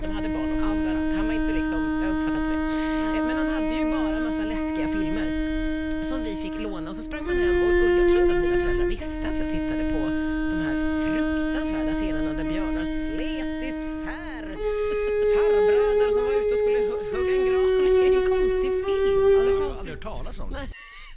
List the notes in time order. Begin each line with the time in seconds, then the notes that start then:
0.00 D#4
7.25 F4
9.00 D#4
14.55 G#4
17.12 F#4
18.83 G4